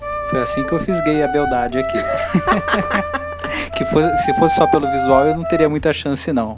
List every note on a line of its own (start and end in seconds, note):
0.01 0.85 D5
0.87 1.12 E5
1.12 1.69 F#5
1.71 2.27 E5
2.27 3.68 D5
3.69 3.97 E5
4.00 4.23 F5
4.23 4.80 G5
4.81 5.37 F5
5.41 5.67 E5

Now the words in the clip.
Foi assim que eu fisguei a beldade aqui. que fosse, se fosse só pelo visual, eu não teria muita chance, não.